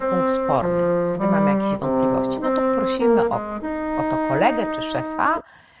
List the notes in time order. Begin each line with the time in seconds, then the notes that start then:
0.00 C4
0.61 F3
1.18 G3
1.80 C3
2.40 C4
2.99 A#3
3.30 G#3
3.61 D#4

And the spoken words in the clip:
punkt sporny. Gdy mamy jakieś wątpliwości, no to prosimy o, o to kolegę czy szefa,